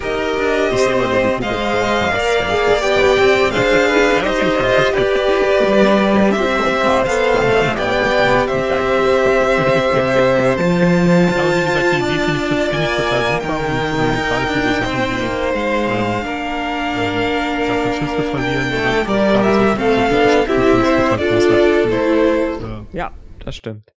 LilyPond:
<<
  \new Staff \with { instrumentName = "violin" } { \time 4/4 \tempo 4 = 85 dis''2 f''2 | g''4 f''4 dis''4 d''4~ | d''4 e''4 f''4 g''4 | e''2. a''4~ |
a''2 gis''4 g''4~ | g''2 f''2~ | f''2 g''4 d''8 e''8 | f''4 e''4 d''4 c''4 | }
  \new Staff \with { instrumentName = "violin" } { \time 4/4 ais'4 c''4 dis''4 d''4~ | d''4 c''8 b'8 c''4 b'4~ | b'4 c''2 d''4 | c''1~ |
c''4 d''2 ais'4~ | ais'4 c''2 ais'4~ | ais'2~ ais'8 a'8 ais'4 | a'4 g'8 c''8 a'2 | }
  \new Staff \with { instrumentName = "viola" } { \time 4/4 g'2 c''4 ais'8 gis'8 | g'4 gis'4 g'2~ | g'2 a'4 g'4~ | g'2. f'4~ |
f'2. dis'4~ | dis'2. d'4~ | d'2. g'4 | c'8 d'8 e'4 f'4 e'4 | }
  \new Staff \with { instrumentName = "cello" } { \time 4/4 dis'8 d'8 c'4 gis4 ais4 | b8 c'8 d'4 dis'8 f'8 g'4 | g4 c'4 b8 a8 b4 | c'2 c4 f4 |
f'4 d'4 ais4 dis4 | dis'8 d'8 c'8 ais8 gis4 ais4~ | ais2~ ais8 a8 g4 | a8 b8 c'4 d'4 a4 | }
>>